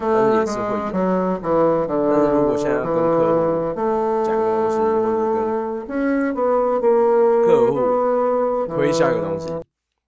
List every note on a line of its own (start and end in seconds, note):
0.00 0.45 A3
0.45 0.92 G#3
0.92 1.39 F#3
1.42 1.87 E3
1.87 2.80 D3
2.82 3.75 E3
3.75 5.86 A3
5.87 6.34 C#4
6.34 6.81 B3
6.81 7.73 A#3
7.73 8.67 B3
8.67 9.61 E3